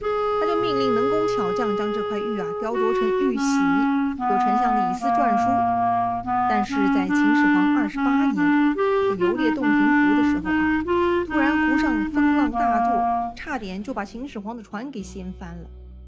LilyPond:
\new Staff \with { instrumentName = "clarinet" } { \time 4/4 \tempo 4 = 144 gis'1~ | gis'2~ gis'8 fis'4. | cis'2 b2 | ais2. b4 |
cis'4 d'2 cis'4 | d'4 g'4 f'8 dis'8 d'4~ | d'4 dis'4 f'4 dis'4~ | dis'4 d'4 ais2 | }